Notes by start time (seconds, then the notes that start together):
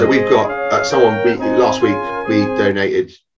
0.00 G#3 G#4 C5 D#5
0.44 C#4 C#5 F5
0.90 A#3 A#4 G5
1.36 C4 D#4 C5 G#5
1.80 C#4 F4 G#4
2.05 A#4
2.25 C4 G#4 C5